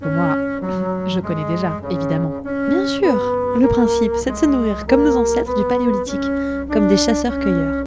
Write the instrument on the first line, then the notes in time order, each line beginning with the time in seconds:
bassoon
0.01 C#4
0.61 F#3
1.22 G#3
1.81 C#3
2.43 C#4
3.01 B3
3.61 A#3
4.27 G#3
4.87 A#3
5.45 B3
6.06 C#4
6.68 D4
7.26 C#4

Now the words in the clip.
que moi, je connais déjà, évidemment. Bien sûr, le principe, c'est de se nourrir comme nos ancêtres du paléolithique, comme des chasseurs-cueilleurs.